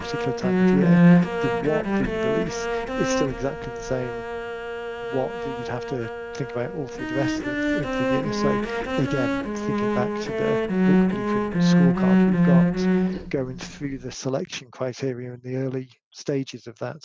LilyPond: \new Staff \with { instrumentName = "cello" } { \time 4/4 \tempo 4 = 146 ais4 fis4 f4 ais4 | a8 g8 a4 ais4 c'4 | ais1~ | ais1~ |
ais4 dis'4 d'4 c'4 | gis4 ais8 c'8 cis'4 gis4~ | gis4 a4 fis4 gis4 | f4 fis4 f4 fis4 | }